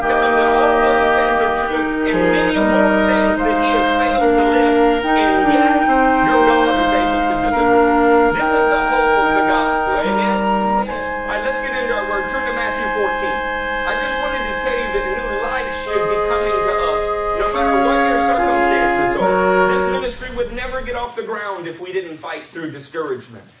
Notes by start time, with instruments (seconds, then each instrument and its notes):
0.00 bassoon D#3, clarinet A#3, oboe G4, flute D#5
1.70 clarinet D#4, flute A#4
2.11 bassoon F3, oboe G#4
2.53 bassoon G3, oboe A#4, flute D#5
3.35 bassoon G#3, oboe C5, flute F5
4.17 bassoon A#3, clarinet D4, oboe A#4
5.02 bassoon D#4, clarinet D#4, flute G5
5.42 bassoon D4
5.87 bassoon C4, oboe C5
6.30 bassoon A#3
6.65 flute F5
6.73 bassoon G#3
7.51 bassoon A#3, clarinet D4, oboe A#4
8.33 bassoon D#3, clarinet D#4, flute G5
9.20 bassoon D#4
10.00 bassoon G3, flute A#5
10.85 bassoon G#3, oboe C5, flute G#5
15.85 clarinet G#4, flute D#5
17.52 bassoon C#4, oboe C#5, flute F5
18.37 bassoon C#3, clarinet F4, oboe G#4
19.15 bassoon F#3, oboe A#4, flute C#5
19.21 clarinet F#4